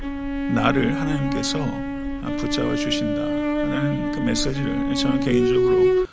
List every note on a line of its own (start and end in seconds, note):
0.00 2.24 C#4
2.24 4.52 D4
4.53 5.29 C#4
5.29 6.05 F#4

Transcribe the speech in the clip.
나를 하나님께서 붙잡아 주신다라는 그 메시지를 저는 개인적으로